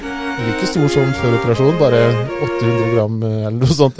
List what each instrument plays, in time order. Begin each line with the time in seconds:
0.00 cello A#3, viola C#4, violin A#4 F#5
0.37 cello C4, viola D#4
0.74 cello C#4, viola F4, violin G#4 F5
1.14 viola G4, violin A#4
1.51 cello G#3, viola G#4, violin C5 D#5
2.24 cello A#3, viola F4, violin A#4 C#5